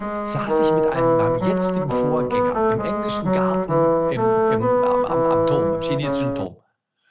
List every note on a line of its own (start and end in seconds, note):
0.00 0.46 G#3
0.47 0.93 D#3
0.93 1.39 E3
1.40 1.86 F#3
1.87 2.29 B2
2.29 2.52 B3
2.53 2.76 A3
2.77 3.23 G#3
3.24 3.67 F#3
3.67 4.13 E3
4.16 4.59 A3
4.59 5.05 B3
5.07 6.00 E3
6.01 6.46 C#3